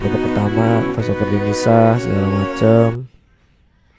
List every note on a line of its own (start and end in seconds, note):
0.00 0.97 B2
0.00 0.50 B3
0.00 0.45 D#4
0.00 0.97 F#4
0.45 0.94 E4
0.51 0.98 C#4
0.97 1.95 B3
0.97 1.97 D#4
0.97 2.95 F#4
0.97 1.94 B4
1.94 2.95 A#3
1.94 2.95 C#4
1.94 2.92 C#5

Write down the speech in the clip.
Babak pertama voice over Denisa segala macam